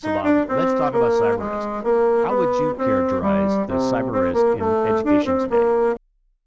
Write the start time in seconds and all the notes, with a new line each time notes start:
0.03 D#4
0.23 D4
0.48 C4
0.92 A#3
1.39 G#3
1.83 A#3
2.27 B3
2.78 C4
3.21 G3
3.67 C3
4.12 C4
4.33 A#3
4.59 A3
5.04 D4
5.25 C4
5.50 A#3